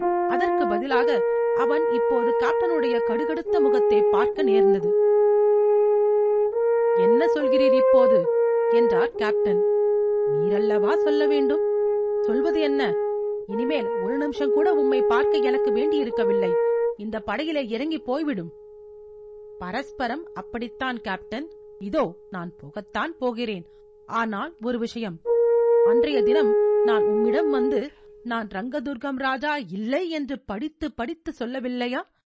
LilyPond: \new Staff \with { instrumentName = "horn" } { \time 4/4 \tempo 4 = 69 f'4 ais'2. | gis'4 g'8 gis'2 ais'8~ | ais'8 c''4 ais'4 gis'4.~ | gis'2.~ gis'8 ais'8~ |
ais'8 gis'2 ais'4 gis'8~ | gis'1~ | gis'1~ | gis'4 ais'4 gis'2 | }